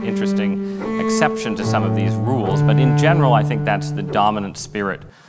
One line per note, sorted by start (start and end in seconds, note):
0.00 0.81 G3
0.84 1.63 A3
1.63 2.44 A2
2.48 4.10 D3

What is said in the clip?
interesting exception to some of these rules. But in general, I think that's the dominant spirit